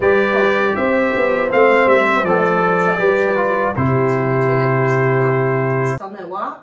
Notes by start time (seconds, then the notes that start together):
0.00 G3 G4 B4 D5
0.75 C4 C5 E5
1.16 B3
1.50 A3 C4 F5
1.86 G3 E5
2.23 F3 A4 D5
2.98 G3 G4 B4
3.36 F4
3.76 C3 E4 G4 C5